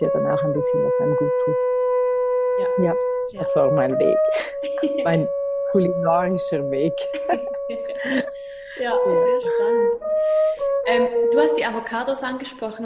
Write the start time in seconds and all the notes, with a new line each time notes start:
0.00 C#5
0.55 B4
3.35 C#5
3.90 D#5
4.44 C#5
8.88 B4
9.42 A#4
10.01 D#5
10.57 C#5
10.83 B4
11.11 A#4